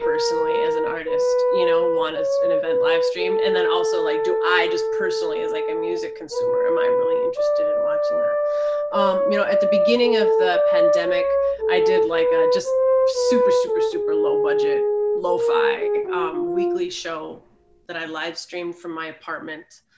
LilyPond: \new Staff \with { instrumentName = "horn" } { \time 4/4 \tempo 4 = 114 ais'2 b'2 | cis''4 b'4 a'2~ | a'1 | b'2 d''2~ |
d''4 cis''4 d''4 a'4 | d''4 cis''4 a'4 b'4 | c''4 b'4 a'8 gis'4.~ | gis'4 ais'4 gis'8 fis'8 f'4 | }